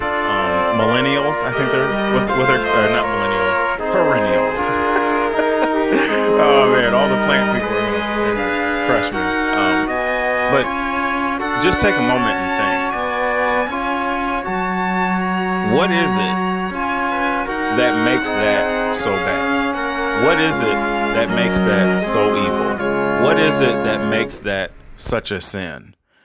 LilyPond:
<<
  \new Staff \with { instrumentName = "violin" } { \time 4/4 \tempo 4 = 79 d''2 dis''4 f''8 dis''8 | cis''4 c''4 ais'2 | gis'4 dis''2 f''4 | fis''4 gis''2 fis''4 |
a''4 gis''2 a''4 | ais''2 gis''4 fis''4~ | fis''4 f''4 fis''4 f''4 | dis''2 cis''2 | }
  \new Staff \with { instrumentName = "trumpet" } { \time 4/4 a'4 ais'2 c''4 | ais'4 gis'2~ gis'8 g'8 | dis'4 ais'4 b'2 | ais'4 dis''4 cis''4 a'8 b'8 |
cis''4 d''4 cis''2~ | cis''2~ cis''8 b'8 ais'4 | gis'2 ais'4 f'4 | ais'4 gis'8 fis'8 f'2 | }
  \new Staff \with { instrumentName = "trombone" } { \time 4/4 f'2 g'4 f'4~ | f'4 dis'4 f'4 dis'8. cis'16 | c'4 dis'4 gis'2 | fis'2 f'4 fis'4~ |
fis'2 f'4 fis'4~ | fis'2 f'4 fis'4 | dis'4 cis'2.~ | cis'4 c'4 gis2 | }
  \new Staff \with { instrumentName = "cello" } { \time 4/4 d'8 c'8 ais4 a8 g8 a4 | ais4 c'4 d'4 dis'4 | gis4 g4 gis4 d'4 | dis'4 b4 cis'4 d'4 |
cis'4 b4 cis'4 fis4~ | fis2 cis'4 dis'4 | c'4 cis'4 ais4 gis4 | fis4 gis4 cis2 | }
>>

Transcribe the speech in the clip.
Um, millennials, I think they're what they're or not millennials, perennials. oh man, all the plant people are going they're going to crush me. Um, but just take a moment and think. What is it that makes that so bad? What is it that makes that so evil? What is it that makes that such a sin?